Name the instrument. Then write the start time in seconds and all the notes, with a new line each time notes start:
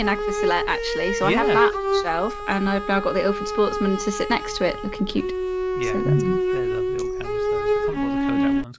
viola
0.01 G#4
0.69 A#4
1.38 G#4
1.72 G4
2.05 G#4
5.18 F#4
7.24 G#4
7.93 C#4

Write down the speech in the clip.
an Agfa Silette actually, so I Yeah. have that on the shelf, and I've now got the Ilford Sportsman to sit next to it, looking cute. Yeah, So they're lovely little cameras. Those I can't remember what the Kodak one's